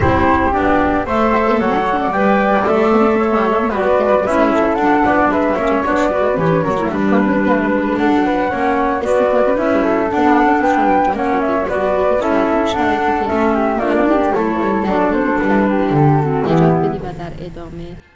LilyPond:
<<
  \new Staff \with { instrumentName = "flute" } { \time 4/4 \tempo 4 = 113 c''4 d''4 e''4 fis''4 | g''4 e''2 d''4 | e''4 fis''4 e''4 d''4 | cis''4 b'2 fis''4~ |
fis''4 d''4 e''4 fis''4 | g''4 fis''8 e''8 d''4 e''4 | fis''4 e''4 d''4 cis''4 | d''8 c''8 b'4 a'4 g'4 | }
  \new Staff \with { instrumentName = "flute" } { \time 4/4 g'2 c''4 cis''8. d''16~ | d''2 cis''4 b'4~ | b'8 a'4 d''8 b'8 cis''4 b'8~ | b'8 ais'8 b'2 a'8 b'8 |
cis''4 b'4. a'4. | b'4 cis''4 b'4 a'4~ | a'4. g'8 f'8 g'8 a'4~ | a'4. g'4 fis'8 e'4 | }
  \new Staff \with { instrumentName = "clarinet" } { \time 4/4 e'4 d'4 a'2 | b'4 a'2 fis'4 | e'4 d'4. cis'8 d'8 fis'8 | g'8 fis'16 e'16 d'2. |
cis'4 fis'4 e'4 d'4~ | d'4 cis'4 fis'4 e'4 | d'4 cis'4 d'4 e'4 | d'2~ d'8 c'8 b4 | }
  \new Staff \with { instrumentName = "double bass" } { \time 4/4 c'4 b4 a4 fis4 | g4 a2 b4 | cis'4 d'8 b8 gis8 ais8 b4 | e8 fis8 g2 d'4 |
ais4 b4 cis'4 d'4 | b4 ais4 b4 cis'4 | d'4 a4 ais4 a8 g8 | fis4 g4 d4 e4 | }
>>